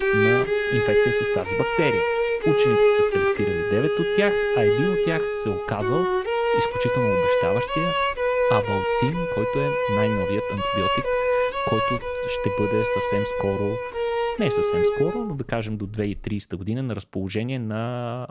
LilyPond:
\new Staff \with { instrumentName = "violin" } { \time 4/4 \tempo 4 = 125 g'4 gis'2 ais'4~ | ais'4 gis'4. g'8 gis'4~ | gis'1 | fis'4 ais'4 b'2 |
cis''4 b'4 ais'4 b'4~ | b'2 cis''4 b'4 | cis''4 b'2.~ | b'4 ais'4 gis'2 | }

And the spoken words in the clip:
на инфекция с тази бактерия. Учените са селектирали 9 от тях, а един от тях се е оказал изключително обещаващия Абалцин, който е най-новият антибиотик, който ще бъде съвсем скоро, не съвсем скоро, но да кажем до 2030 година на разположение на